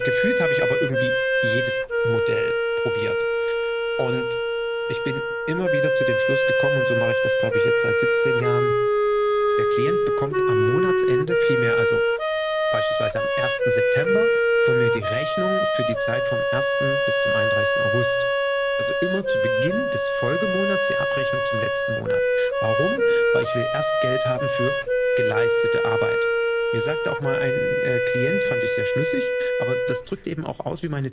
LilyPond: \new Staff \with { instrumentName = "clarinet" } { \time 4/4 \tempo 4 = 64 b'4 c''4 ais'2~ | ais'2 c''2 | ais'4 gis'2 fis'4 | ais'4 dis''4 cis''8 b'8 ais'4 |
dis''4 cis''2.~ | cis''8 c''8 cis''2~ cis''8 b'8 | cis''8 ais'8 dis''4 cis''8 b'8 ais'4~ | ais'4 b'2. | }